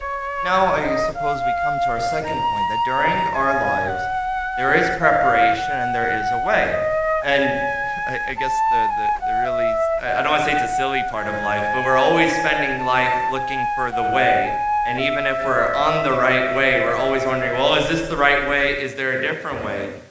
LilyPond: \new Staff \with { instrumentName = "flute" } { \time 4/4 \tempo 4 = 108 cis''4. dis''8 f''2 | ais''2 gis''4 fis''4~ | fis''4 f''4 fis''2 | dis''4 gis''2 a''4 |
gis''8 fis''8 e''4 fis''2 | gis''2. a''4 | gis''4 fis''4 gis''4 e''4~ | e''1 | }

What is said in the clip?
Now, I suppose we come to our second point that during our lives, there is preparation and there is a way. And I, I guess the, the, the really, I, don't want to say it's a silly part of life, but we're always spending life looking for the way. And even if we're on the right way, we're always wondering, well, is this the right way? Is there a different way?